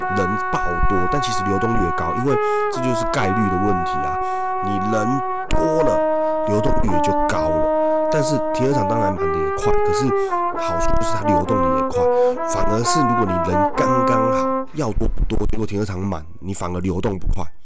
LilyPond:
\new Staff \with { instrumentName = "trombone" } { \time 4/4 \tempo 4 = 131 fis'1~ | fis'4 gis'4 e'4 fis'4~ | fis'1 | dis'2. d'4 |
dis'2. d'4 | g'4 gis'4 g'8 f'8 e'4~ | e'8 d'8 c'4 b4 e'4 | f'4 e'8 d'8 c'2 | }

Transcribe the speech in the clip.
人爆多，但其实流动率也高，因为这就是概率的问题啊。你人。多了，流动率也就高了。但是停车场当然满的也快，可是好处就是它流动的也快。反而是如果你人刚刚好，要多不多，结果停车场满，你反而流动不快，